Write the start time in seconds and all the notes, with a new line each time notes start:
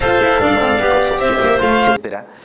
0.00 F4 A4 C5 F5
0.21 E4
0.40 D4 D5
0.59 C4
0.78 B3 G4
1.18 C4 C5 E5
1.40 A#3
1.58 A3 F4 F5